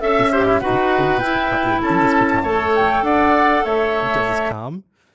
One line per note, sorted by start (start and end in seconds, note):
0.00 0.62 C#4
0.00 0.30 A4
0.00 0.59 E5
0.00 0.32 E5
0.32 0.60 G4
0.32 0.45 C5
0.45 0.60 E4
0.59 1.21 D#4
0.59 1.21 F#4
0.59 1.81 B4
0.59 1.19 F#5
1.19 1.82 E4
1.19 2.43 E4
1.19 1.79 G5
1.81 2.43 C#4
1.81 2.42 A4
1.81 2.73 A5
2.43 3.01 A3
2.43 4.52 A4
2.43 3.03 C#5
2.75 3.04 G5
3.01 3.62 D4
3.01 3.64 D5
3.01 3.64 F#5
3.64 4.52 A3
3.64 4.52 C#5
3.64 4.52 E5